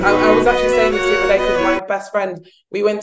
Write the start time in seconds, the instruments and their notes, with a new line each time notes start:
0.00 cello B2, viola D#4, violin F#4 B4
0.44 cello B3, viola F#4, violin B4 D#5
0.71 violin E5
0.90 cello A#3, violin C#5 F#5
1.34 cello B3, violin B4 D#5
1.56 viola E4, violin C#5